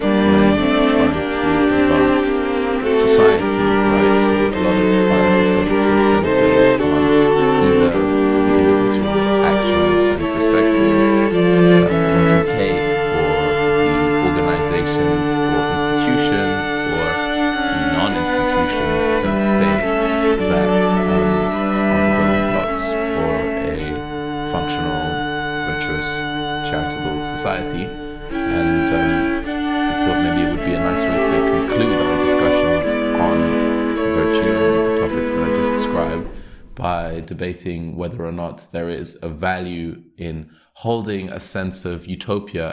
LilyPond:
<<
  \new Staff \with { instrumentName = "violin" } { \time 4/4 \tempo 4 = 53 d''4 g'4. a'8 ais'4 | c''4 ais'8 c''8 a'4 g'4 | d''4 cis''4 d''8 e''8 f''4~ | f''4 fis''2.~ |
fis''4 e''4 d''8 e''4.~ | e''4 fis''2.~ | fis''4 g''4 fis''4 e''4 | d''2 cis''4 b'4 | }
  \new Staff \with { instrumentName = "violin" } { \time 4/4 d'2~ d'8 fis'8 g'4 | a'4 g'8 a'8 fis'4 d'4 | ais'4 a'2.~ | a'1 |
b'4. a'4. b'4 | a'1~ | a'2.~ a'8 g'8 | fis'4 e'2. | }
  \new Staff \with { instrumentName = "viola" } { \time 4/4 ais8 c'8 d'4 c'4 d'4 | dis'8 d'4 dis'8 d'8 c'8 ais4 | g'8 f'8 e'4 f'8 cis'8 d'4~ | d'1~ |
d'4. cis'8 d'2 | cis'4 d'2.~ | d'4 e'4 d'4 cis'4 | d'4 b4 a4 b4 | }
  \new Staff \with { instrumentName = "cello" } { \time 4/4 g8 a8 ais8 c'8 ais8 a8 g4 | fis4 g8 c8 d4 g4~ | g4 a8 g8 f8 e8 d4~ | d2. d'8 cis'8 |
b8 a8 g8 a8 fis4 g4 | a4 d2.~ | d4 cis'4 d'4 a4 | b4 gis4 a4 gis4 | }
>>